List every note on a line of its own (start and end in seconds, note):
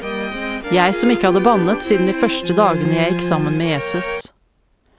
0.00 0.32 G3
0.00 0.30 A#3
0.00 0.61 D#5
0.00 0.61 G5
0.32 0.60 G#3
0.32 0.61 C4
0.60 1.20 A#3
0.60 0.90 D4
0.60 0.90 A#4
0.60 1.22 F5
0.90 1.50 F4
0.90 1.20 G#4
1.20 1.80 B3
1.20 1.80 G4
1.20 2.42 G5
1.52 1.82 D4
1.82 2.42 C4
1.82 2.40 E4
1.82 3.61 C5
2.40 3.62 F3
2.40 3.60 F4
2.40 3.76 G#5
3.61 4.21 A#3
3.61 4.21 A#4
3.61 4.21 C#5
3.76 4.21 G5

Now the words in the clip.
Jeg som ikke hadde bannet siden de første dagene jeg gikk sammen med Jesus.